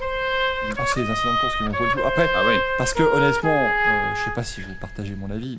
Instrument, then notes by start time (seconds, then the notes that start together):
oboe
0.00 C5
0.76 C#5
0.95 D#5
1.72 C#5
1.96 C5
2.95 A#4
3.42 G#4